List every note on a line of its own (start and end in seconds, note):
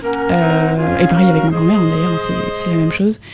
0.00 0.39 A#3
0.00 0.38 C#4
0.00 0.77 A#4
0.00 0.78 F#5
0.38 0.77 C4
0.38 0.74 D#4
0.74 1.50 C#4
0.74 1.12 F4
0.74 1.15 G#4
0.74 1.50 F5
1.12 1.49 F#4
1.12 1.50 A#4
1.49 2.99 G#3
1.49 2.99 G#4
1.49 2.99 C5
1.49 2.99 D#5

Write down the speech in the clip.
Et pareil avec ma grand-mère, hein, d'ailleurs, hein, c'est la même chose.